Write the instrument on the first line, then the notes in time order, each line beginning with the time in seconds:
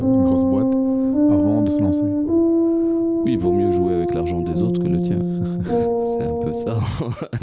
tuba
0.00 C4
1.13 D4
2.27 E4
3.42 F4
4.52 F3
5.68 A#3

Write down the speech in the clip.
grosse boîte, avant de se lancer oui, il vaut mieux jouer avec l'argent des autres que le tien. c'est un peu ça.